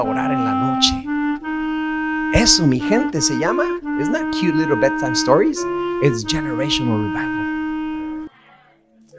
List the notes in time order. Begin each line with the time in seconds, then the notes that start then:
0.00 C4
1.03 D4
1.40 D#4
2.76 D4
3.12 D#4
3.44 F4
3.81 D4
4.15 D#4
5.52 F4
6.21 D#4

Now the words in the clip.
orar en la noche. Eso, mi gente, se llama Isn't that cute little bedtime stories? It's generational revival.